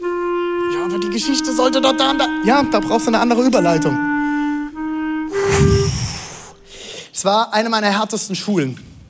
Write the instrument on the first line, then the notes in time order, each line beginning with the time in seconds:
clarinet
0.00 F4
1.18 D#4
3.52 D4
4.71 D#4
5.30 G4